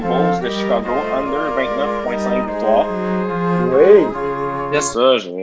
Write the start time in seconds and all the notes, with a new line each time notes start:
0.00 F3 C4 A4 F5
0.40 G3 G4 A#4 D#5
0.83 A3 F4 C5
1.24 A#3 A#4 D5
1.67 G#3
2.05 G3 D#4 D#5
2.47 G#3 G#4 C5
2.88 F#3
3.27 F3 F4
3.71 G#3 F#4
3.95 D#4
4.10 C#3 F4 C#5